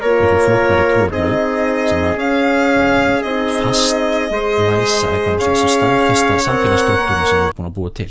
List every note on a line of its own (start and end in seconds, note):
0.00 1.09 A#3
0.00 1.08 F4
0.00 1.07 A#4
0.00 1.08 C#5
1.08 2.15 C4
1.08 2.15 D#4
1.08 4.32 G#4
1.08 2.18 D#5
2.15 3.22 C#4
2.15 3.23 C#4
2.15 3.22 F5
3.22 4.29 C4
3.22 4.29 D#4
3.22 5.36 D#5
4.29 5.37 G#3
4.29 6.44 G#4
4.29 5.39 C5
5.38 6.45 C#4
5.38 7.52 C#5
5.38 6.43 F5
6.43 6.97 C4
6.43 7.52 A#4
6.43 7.50 F#5
6.97 7.51 A#3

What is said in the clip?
miklu flóknari trúabröð sem að um, fast læsa eða hvað maður segja sem staðfesta samfélagsstruktúrun sem þú ert búin að búa til